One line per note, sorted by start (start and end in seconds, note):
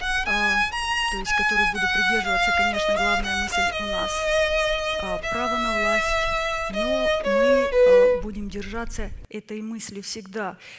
0.00 0.25 F#5
0.25 0.71 G#5
0.71 1.21 A#5
1.25 1.74 G#5
1.74 2.24 F#5
2.24 2.73 F5
2.73 2.96 D#5
2.96 3.21 F5
3.24 3.49 F#5
3.51 3.71 F5
3.71 5.21 D#5
5.22 6.72 E5
6.73 7.23 D#5
7.23 7.71 C#5
7.71 8.21 B4